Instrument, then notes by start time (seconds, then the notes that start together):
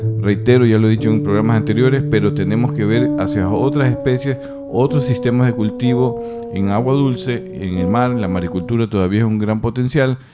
tuba
0.00 A2
0.97 D3
2.93 D4
3.88 C#4
4.87 B3
5.83 A#3
6.77 F#3
7.75 B3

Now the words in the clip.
Reitero, ya lo he dicho en programas anteriores, pero tenemos que ver hacia otras especies, otros sistemas de cultivo en agua dulce, en el mar, la maricultura todavía es un gran potencial